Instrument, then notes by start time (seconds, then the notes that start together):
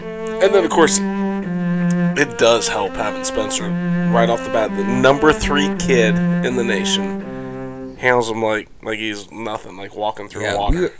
cello
0.00 A3
0.70 G3
1.45 F3
2.16 A#3
2.87 C4
3.59 F3
4.31 C4
4.67 G3
5.06 A3
5.41 G3
5.76 F3
6.48 G3
7.22 C3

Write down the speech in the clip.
and then of course, it does help having Spencer right off the bat, the number three kid in the nation, handles him like like he's nothing, like walking through yeah water.